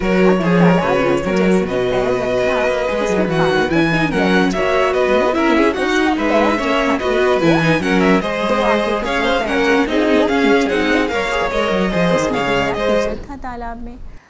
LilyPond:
<<
  \new Staff \with { instrumentName = "violin" } { \time 4/4 \tempo 4 = 146 cis''1 | dis''1 | fis''4 gis''4 fis''4 e''4 | dis''4 e''4 fis''4 e''4~ |
e''4 dis''4 gis''4 fis''8 e''8 | dis''2 f''4 fis''4 | dis''4 f''4 fis''4 f''4 | dis''2 f''4 dis''4 | }
  \new Staff \with { instrumentName = "violin" } { \time 4/4 ais'4 gis'8 ais'8 b'4 ais'4 | b'1~ | b'2 ais'4 cis''4 | b'4 ais'8 gis'8 fis'4 b'4 |
cis''4 b'2 ais'4 | c''2 cis''8 c''8 ais'4 | gis'2. cis''4~ | cis''4 c''4 cis''4 c''4 | }
  \new Staff \with { instrumentName = "viola" } { \time 4/4 fis'4 gis'4 fis'8 f'8 fis'4~ | fis'2. gis'4 | fis'4 e'8 dis'8 cis'4 fis'4~ | fis'4 e'4 dis'2 |
cis'4 fis'4 e'8 dis'8 cis'4 | gis'2. cis'4 | dis'4 cis'4 dis'4 ais'8 gis'8 | ais'4 gis'2~ gis'8. fis'16 | }
  \new Staff \with { instrumentName = "cello" } { \time 4/4 fis4 f4 cis4 fis4 | b,2 b8 ais8 gis8 fis8 | e8 dis8 e4 fis4 ais4 | b4 cis'4 dis'4 gis4 |
ais4 b4 e4 fis4 | gis2 cis'4 ais4 | c'4 cis'4 c'4 ais4 | gis8 fis8 f8 dis8 cis4 gis4 | }
>>